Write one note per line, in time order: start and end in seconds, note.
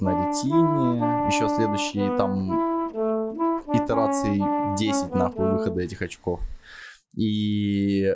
0.00 0.46 D4
0.46 0.95 E4
0.95 1.92 D4
1.94 2.42 B3
2.45 2.90 E4
2.90 3.36 A3
3.36 3.60 E4
3.65 3.87 D4
3.87 4.35 C#4
4.35 4.83 D4
4.83 5.07 C#4
5.09 5.32 B3
5.32 5.81 A3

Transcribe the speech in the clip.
на ретине. Еще следующие там итерации 10, нахуй, выхода этих очков. И,